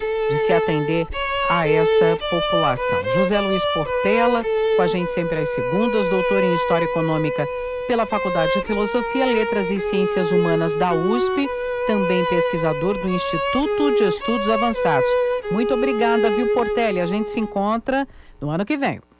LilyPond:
\new Staff \with { instrumentName = "violin" } { \time 4/4 \tempo 4 = 109 a'2 cis''4 a'4 | d''4 b'8 c''8 d''4 b'4 | a'4 b'2.~ | b'2~ b'8. c''4 ais'16~ |
ais'4.~ ais'16 gis'2 fis'16~ | fis'8. b'2. cis''16~ | cis''8. gis'4 cis''4 b'4~ b'16 | gis'1 | }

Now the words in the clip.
de se atender a essa população. José Luiz Portela, com a gente sempre às segundas, doutor em História Econômica pela Faculdade de Filosofia, Letras e Ciências Humanas da USP, também pesquisador do Instituto de Estudos Avançados. Muito obrigada, viu, Portelli? A gente se encontra no ano que vem.